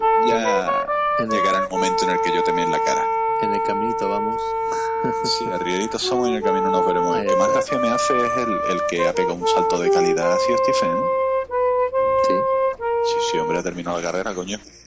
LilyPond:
\new Staff \with { instrumentName = "saxophone" } { \time 4/4 \tempo 4 = 141 a'4 b'8 cis''8 d''4 cis''4 | a'1~ | a'1~ | a'2 fis'4 a'4~ |
a'4 c''4 d''2~ | d''4 c''8 ais'8 a'4 g'4 | c''2. b'4 | c''2 ais'2 | }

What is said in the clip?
ya En el- llegará el momento en el que yo te meen la cara. en el caminito vamos. Sí, arrieritos somos y en el camino nos veremos. El que más gracia me hace es el, el que ha pegado un salto de calidad, ha sido Stephen, ¿eh? Sí. Sí, sí, hombre, ha terminado la carrera, coño.